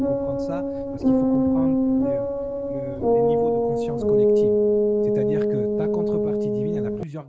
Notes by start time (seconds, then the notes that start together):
0.00 C#4
1.03 C4
2.00 C#4
3.02 A#3
4.00 G#3